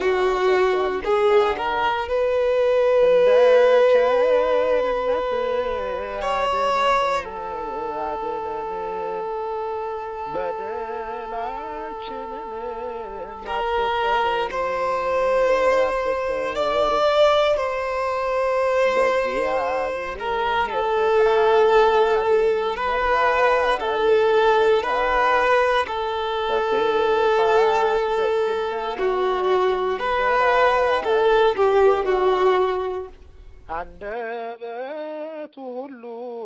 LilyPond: \new Staff \with { instrumentName = "violin" } { \time 4/4 \tempo 4 = 58 fis'4 gis'8 ais'8 b'2~ | b'2 cis''4 a'4~ | a'1~ | a'4 ais'4 c''2 |
d''4 c''2~ c''8 ais'8 | a'2 b'4 a'4 | b'4 a'2. | fis'4 b'4 a'8 g'8 fis'4 | }